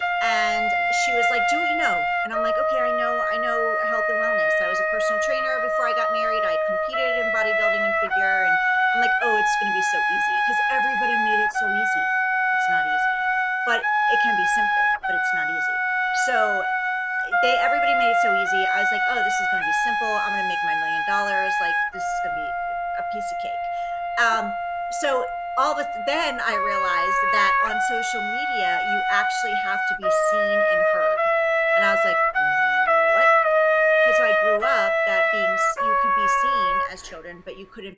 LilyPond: \new Staff \with { instrumentName = "trumpet" } { \time 4/4 \tempo 4 = 52 f''2 dis''2~ | dis''2 e''4 fis''4 | gis''2 fis''2 | gis''4 fis''2 f''4 |
fis''4 gis''2 f''4~ | f''2. cis''4 | fis''2 dis''4 e''4 | fis''8 e''8 dis''4 e''4 cis''4 | }